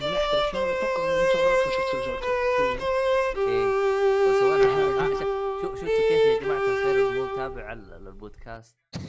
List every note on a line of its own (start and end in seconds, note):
0.00 0.53 D5
0.53 2.20 C5
2.20 2.77 B4
2.79 3.34 C5
3.34 5.84 G4
5.84 6.41 A4
6.43 7.55 G4